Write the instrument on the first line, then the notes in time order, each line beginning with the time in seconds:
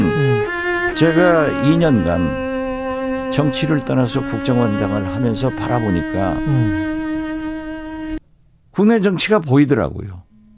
cello
0.00 G#4
0.46 F4
0.92 D#4
1.34 C#4
1.84 C4
4.10 C#4
5.46 D#4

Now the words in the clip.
음. 제가 2년간 정치를 떠나서 국정원장을 하면서 바라보니까 음. 국내 정치가 보이더라고요.